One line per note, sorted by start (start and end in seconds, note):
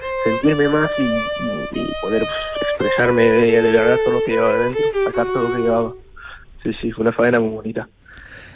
0.00 0.43 C5
0.43 1.72 D5
1.74 2.55 D#5
2.55 2.76 D5
2.79 3.01 C5
3.02 3.45 B4
3.46 4.29 A4
4.29 4.72 B4
4.73 4.93 A4
4.93 5.13 G4
5.13 5.99 F#4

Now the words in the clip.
sentirme más y, y, poder pues, expresarme de, de verdad todo lo que llevaba dentro, sacar todo lo que llevaba. Sí, sí, fue una faena muy bonita.